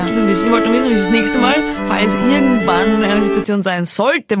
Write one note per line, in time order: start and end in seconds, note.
0.00 0.88 C#4
0.00 0.86 E4
0.00 1.75 A4
0.00 0.87 E5
0.87 2.59 D4
0.87 1.75 D4
0.87 1.73 F#5
1.73 2.60 G3
1.73 2.59 B4
1.73 3.44 E5
2.59 3.44 A3
2.59 3.44 C#4
2.59 3.01 A4
3.02 3.44 G4